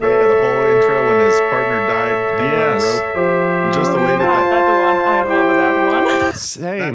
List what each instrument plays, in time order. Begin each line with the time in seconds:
0.00 tuba A3, trombone A4, horn C#5, trumpet E5
3.14 tuba F3, trombone G4, horn C5
3.96 trumpet G5
4.19 trombone F4, tuba F4, trumpet A5
5.27 tuba E4, trombone G4, trumpet G5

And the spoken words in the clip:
Yeah, the whole intro when his partner died hanging Yes. on the rope, and just oh, the way yeah, that that, one. I love that one. that Same.